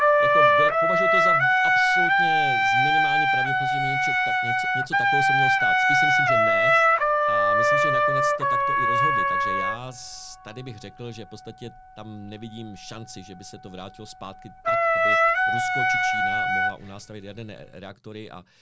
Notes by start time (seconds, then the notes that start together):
0.00 D5
0.70 E5
1.40 F#5
2.09 G5
3.45 F#5
4.92 G5
5.60 F#5
6.28 E5
6.99 D5
8.40 C#5
9.77 F#5
14.64 E5
15.35 F#5